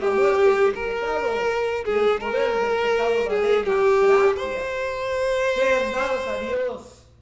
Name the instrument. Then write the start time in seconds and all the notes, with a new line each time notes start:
violin
0.00 G4
0.74 A#4
1.85 G#4
2.20 A#4
3.29 G#4
3.65 G4
4.36 C5